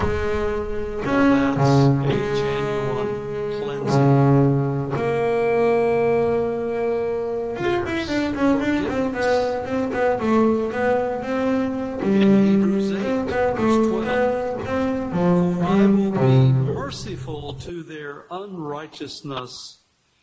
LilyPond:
\new Staff \with { instrumentName = "double bass" } { \time 4/4 \tempo 4 = 115 gis2 cis'4 cis4 | gis2.~ gis8 cis8~ | cis4. ais2~ ais8~ | ais2~ ais8 f'8 e'8 d'8 |
cis'8 d'8 c'8 b4 c'8 b8 a8~ | a8 b4 c'4. g4~ | g4 c'8 b8 a4 b4 | c'4 f4 g4 c4 | }